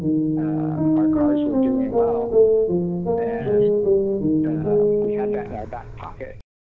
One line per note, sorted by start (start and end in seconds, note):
0.00 0.76 D#3
0.76 1.14 D#4
1.15 1.52 D4
1.52 1.90 C4
1.92 2.30 A#3
2.31 2.68 A3
2.68 3.05 F3
3.05 3.44 A#3
3.45 3.83 G#3
3.84 4.20 G3
4.20 4.58 D#3
4.64 5.41 G#3